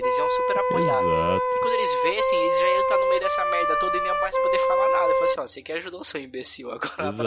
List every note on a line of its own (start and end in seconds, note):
0.00 2.14 B4
2.16 3.21 C5
3.21 4.28 D5
4.31 5.36 C5